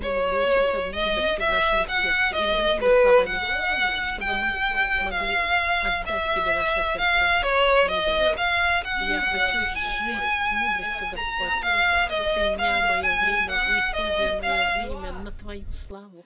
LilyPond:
\new Staff \with { instrumentName = "violin" } { \time 4/4 \tempo 4 = 129 cis''2 dis''4 e''4 | fis''4 dis''4 b'4 fis''4~ | fis''4 g''2 f''4~ | f''4 e''2 f''4 |
cis''4 dis''4 f''4 fis''4~ | fis''4 gis''2. | ais''4 f''4 dis''4 f''4 | gis''4 fis''4 dis''4 f''4 | }